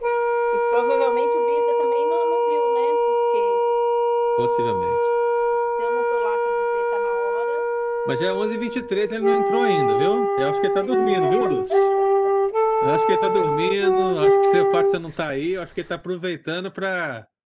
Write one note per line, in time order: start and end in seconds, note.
0.00 9.17 A#4
9.19 10.85 G4
10.85 11.68 F#4
11.68 12.51 G4
12.51 13.76 A4
13.77 14.17 F#4
14.17 15.01 G4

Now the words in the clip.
E provavelmente o Bida também não, não viu, né? Porque possivelmente. se eu não tô lá para dizer tá na hora, Mas já é 11h23, ele não entrou ainda, viu? Eu acho que ele tá dormindo, viu, Dulce? Eu acho que ele tá dormindo, acho que o fato de você não tá aí, eu acho que ele tá aproveitando para